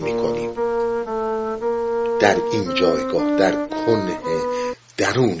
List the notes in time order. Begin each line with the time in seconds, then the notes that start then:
0.00 A#2
0.55 A#3
1.05 A3
1.60 A#3
2.64 C4
3.16 D4
3.69 D#4
4.21 B3